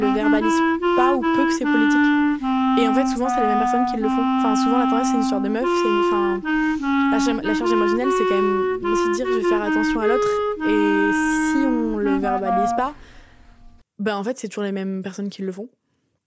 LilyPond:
\new Staff \with { instrumentName = "clarinet" } { \time 4/4 \tempo 4 = 150 c'8 d'8 e'4 f'4 e'4 | d'2 c'2 | b2 c'2~ | c'2 f'2 |
dis'4 cis'4. dis'8 f'4 | fis'2 f'4 fis'8 f'8 | dis'4 gis'4. dis'4.~ | dis'2 cis'8 b8 ais4 | }